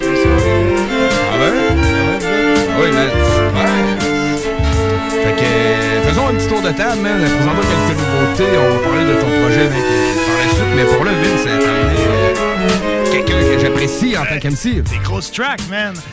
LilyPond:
<<
  \new Staff \with { instrumentName = "violin" } { \time 4/4 \tempo 4 = 136 c''2 f''4 e''8 f''8 | g''4 f''4 e''4 d''4 | e''8 f''16 g''16 f''4 e''2~ | e''1 |
fis''4 e''4 fis''4 d''4 | e''4 fis''8 g''8 a''4 gis''4 | fis''4 gis''4 e''4 dis''8 cis''8 | e''4 dis''8 cis''2~ cis''8 | }
  \new Staff \with { instrumentName = "violin" } { \time 4/4 g'4 a'8 ais'8 c''4 g'8 a'8 | ais'4 a'4. g'8 f'4 | ais'4 a'2.~ | a'1~ |
a'4 b'4 cis''4 b'4~ | b'8 a'4. b'2~ | b'8 a'8 gis'2~ gis'8 cis''8~ | cis''8 dis''8 c''4 gis'2 | }
  \new Staff \with { instrumentName = "viola" } { \time 4/4 e'4 f'4 c'8 d'8 e'4~ | e'4 d'4 cis'4 d'4~ | d'2 cis'2~ | cis'1 |
d'2 cis'4 fis'4 | e'4 d'8 e'8 fis'4 e'4 | fis'4 dis'4 cis'8 dis'8 e'8 fis'8 | gis'8 a'8 dis'8 fis'8 e'2 | }
  \new Staff \with { instrumentName = "cello" } { \time 4/4 c'8 b8 a8 g8 a8 ais8 c'4 | cis'4 d'4 a4 ais8 a8 | g4 d4 a2~ | a1 |
d'4 gis4 ais4 b4 | cis'4 d'4 dis'4 e'4 | b4 c'4 cis'4 a4 | gis8 fis8 gis4 cis2 | }
>>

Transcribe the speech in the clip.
Yes, sir, les gars. Ah ben? Ben ouais, vous autres? Ah oui, man, super. Fait que, faisons un petit tour de table, man. Présentons quelques nouveautés. On va parler de ton projet, mec, euh, par la suite. Mais pour le Vince, ça t'a amené euh, quelqu'un que j'apprécie en tant qu'MC. Des grosses tracks, man.